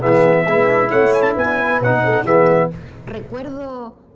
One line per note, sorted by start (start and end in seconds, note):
0.00 0.45 E3
0.00 0.45 B3
0.00 0.46 G#4
0.00 0.90 E5
0.45 0.90 G#3
0.45 1.83 E4
0.45 0.90 B4
0.90 1.35 A3
0.90 1.34 C#5
0.90 1.13 F#5
1.13 1.22 G#5
1.22 1.33 A5
1.34 1.80 B3
1.34 2.01 B4
1.34 1.82 G#5
1.80 2.24 B2
1.80 2.25 D#4
1.80 2.25 F#5
2.03 2.25 A4
2.24 2.68 E3
2.24 2.70 B3
2.24 2.69 G#4
2.24 2.70 E5